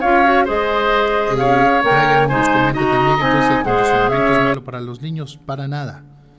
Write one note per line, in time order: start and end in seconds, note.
0.00 0.48 C#4
0.00 0.24 F4
0.00 0.44 C#5
0.00 0.46 F5
0.24 0.46 F#4
0.44 1.40 G#3
0.44 1.82 G#4
0.44 1.35 C5
0.44 1.37 D#5
1.37 1.83 C#4
1.37 2.28 C#5
1.37 1.82 F5
1.83 2.29 A#3
1.83 2.28 A#4
1.83 2.26 G5
2.26 2.73 G#3
2.26 2.72 D#4
2.26 2.73 C5
2.26 2.71 G#5
2.72 3.19 D#4
2.72 3.18 F#4
2.72 3.64 D#5
2.72 3.20 A#5
3.19 3.63 C4
3.19 3.64 D#4
3.19 3.64 G#5
3.63 4.09 G#3
3.63 4.54 G#4
3.63 4.10 C5
3.63 4.09 F#5
4.09 4.54 C#4
4.09 4.54 C#5
4.09 4.54 E5